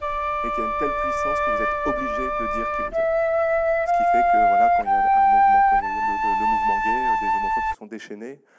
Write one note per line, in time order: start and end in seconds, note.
0.00 2.91 D5
2.91 3.86 E5
3.86 4.83 F5
4.84 5.81 G5
5.81 7.74 A5